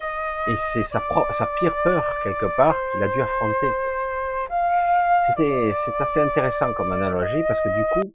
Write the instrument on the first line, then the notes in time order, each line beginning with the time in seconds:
flute
0.00 D#5
0.90 D5
2.69 C5
4.49 F5
5.35 D5
7.18 D#5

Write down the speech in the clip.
Et c'est sa, sa pire peur quelque part qu'il a dû affronter. C'était, c'est assez intéressant comme analogie parce que du coup,